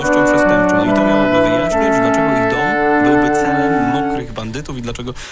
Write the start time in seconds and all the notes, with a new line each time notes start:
0.00 B3 D4 F#4 D5
0.44 F#3
0.85 G3 B4 E5
1.29 E3
1.70 A3 C#4 A4
2.52 D3 D4 F#5
3.38 C#4